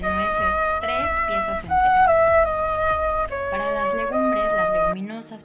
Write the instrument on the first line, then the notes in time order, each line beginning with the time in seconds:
flute
0.01 D#5
0.80 E5
1.68 F#5
2.07 E5
2.44 D#5
3.30 C#5
4.11 D#5